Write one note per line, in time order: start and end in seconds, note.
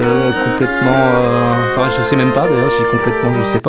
0.00 0.33 A#3
0.00 0.32 C#4
0.00 0.59 A#4
0.00 0.60 F#5
0.32 0.62 C4
0.32 0.61 D#4
0.60 1.21 C#4
0.60 0.91 F4
0.60 0.89 G#4
0.60 1.19 F5
0.95 1.22 G4
0.95 1.21 A#4
1.21 1.82 G#3
1.21 1.51 G#4
1.21 2.40 C5
1.21 1.80 D#5
1.51 1.79 F#4
1.79 2.41 A3
1.79 2.98 F4
1.79 2.10 F5
2.10 2.39 D#5
2.41 3.00 A#3
2.41 3.60 A#4
2.41 3.31 D5
3.00 3.30 A3
3.00 3.60 G4
3.32 3.60 G3
3.32 3.60 D#5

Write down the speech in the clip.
complètement. Enfin, je sais même pas d'ailleurs, je dis complètement, je sais pas.